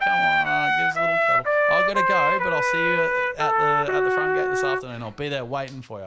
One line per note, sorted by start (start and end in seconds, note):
0.00 0.45 G5
0.45 0.93 F#5
0.95 1.43 E5
1.45 1.93 D5
1.94 2.39 C5
2.39 3.36 B4
3.39 3.87 A4
3.88 4.84 F#4